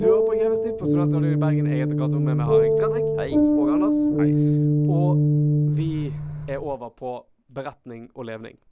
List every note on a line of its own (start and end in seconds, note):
0.00 0.81 A3
0.81 2.45 D3
2.47 3.29 A3
3.31 4.11 D4
4.11 5.75 D3